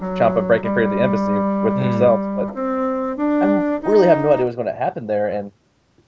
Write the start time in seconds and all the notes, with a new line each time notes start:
0.00 F#3
0.62 G3
2.54 C4
3.16 D4
3.81 D#4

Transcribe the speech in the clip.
Ciampa breaking free of the embassy with Hmm. themselves, but I really have no idea what's going to happen there, and